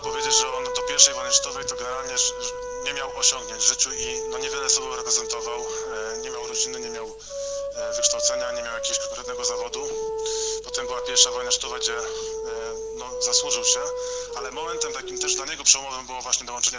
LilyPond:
\new Staff \with { instrumentName = "horn" } { \time 4/4 \tempo 4 = 124 a'4 b'4 cis''4 b'4~ | b'1 | a'1~ | a'2. cis''4 |
d''2 cis''4 b'4 | a'2 b'2 | a'2. b'4~ | b'4. ais'16 gis'16 ais'4 fis'4 | }